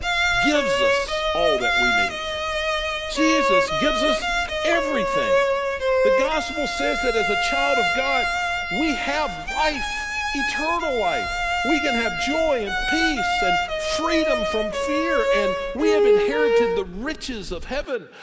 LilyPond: \new Staff \with { instrumentName = "violin" } { \time 4/4 \tempo 4 = 114 f''4 cis''4 dis''4 f''4 | dis''2 cis''4 dis''4 | f''8 dis''8 cis''2 c''4 | f''1~ |
f''2 g''8 gis''4.~ | gis''8 f''2.~ f''8 | fis''4 f''4 dis''2 | cis''2 gis'4 ais'4 | }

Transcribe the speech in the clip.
gives us all that we need. Jesus gives us everything. The gospel says that as a child of God, we have life, eternal life. We can have joy and peace and freedom from fear, and we have inherited the riches of heaven.